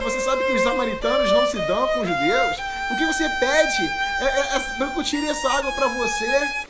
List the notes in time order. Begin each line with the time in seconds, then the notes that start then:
0.00 C5
1.01 D5
1.55 D#5
2.06 F5
2.57 G5
5.12 A#5
5.62 G#5